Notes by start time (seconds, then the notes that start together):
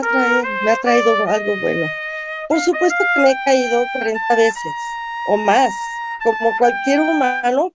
0.02 A#4
0.43 C5
0.85 D5
1.26 D#5
2.50 F5
2.72 D#5
2.89 F5
3.28 G5
4.13 A5
4.55 A#5
6.20 A5
6.62 G5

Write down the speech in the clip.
a traer, me ha traído algo bueno. Por supuesto que me he caído 40 veces o más, como cualquier humano